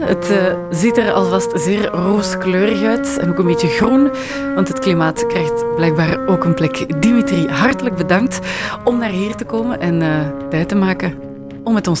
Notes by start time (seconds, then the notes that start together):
0.01 F3
0.85 A#3
1.74 G#3
2.15 F#3
2.56 C#4
3.43 A#3
3.82 C4
4.29 C#4
4.69 C4
5.15 A#3
6.03 C4
6.87 C#4
7.71 F#3
8.58 G#3
9.42 C#3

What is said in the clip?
Het ziet er alvast zeer rooskleurig uit en ook een beetje groen, want het klimaat krijgt blijkbaar ook een plek. Dimitri, hartelijk bedankt om naar hier te komen en tijd te maken om met ons